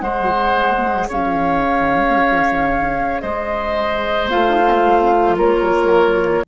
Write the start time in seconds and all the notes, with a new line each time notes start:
0.00 G#3 G#4 C5 F#5
1.08 C#4 C#5 F5
3.21 G#3 C5 D#5
4.29 A3 F4 F5
5.36 A#3 A#4 C#5